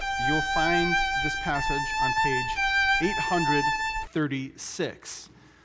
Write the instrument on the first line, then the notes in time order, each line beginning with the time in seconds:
violin
0.00 G5
1.53 A5
2.55 G5
3.02 A5